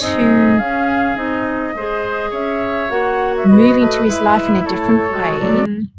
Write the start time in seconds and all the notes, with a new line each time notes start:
0.00 C4 D#4 G#4 D#5
0.58 C#4 F5
1.15 C4 D#4 D#5
1.74 G#3 G#4 C5
2.30 C#4 C#5 E5
2.89 A#3 F#4 F#5
3.36 E5
3.47 B3 B4 D#5
3.80 A3
4.05 G#3 E4 E5
4.64 A3 A4 C#5
5.09 G#3 F#4
5.39 F#3 D5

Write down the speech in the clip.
to move into his life in a different way, Mm.